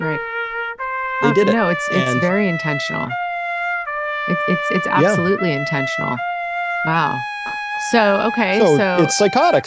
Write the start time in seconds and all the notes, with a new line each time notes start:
0.00 A#4
0.78 C5
1.55 D5
2.29 E5
3.09 F5
3.85 D5
5.38 E5
6.16 F5
6.93 G#5
8.46 G5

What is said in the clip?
Right. They oh, did it. No, it's it's and, very intentional. It's it's it's absolutely yeah. intentional. Wow. So okay, so, so, it's psychotic.